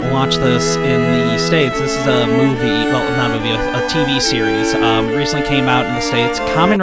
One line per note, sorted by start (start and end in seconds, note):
0.00 1.70 E3
0.00 1.72 B3
0.00 1.71 G#4
0.00 2.54 E5
1.71 2.57 A3
1.71 2.52 C#4
1.71 3.40 A4
2.52 4.21 D4
2.52 2.99 D4
2.52 3.39 F#5
2.99 3.40 C#4
3.39 4.25 B3
3.39 4.21 B4
3.39 5.08 G5
4.21 5.10 C#4
4.21 5.07 E4
4.21 5.90 A4
5.07 6.76 D4
5.07 5.94 D4
5.07 6.76 F5
5.93 6.36 A#3
5.93 6.35 A#4
6.35 6.76 A3
6.35 6.76 C5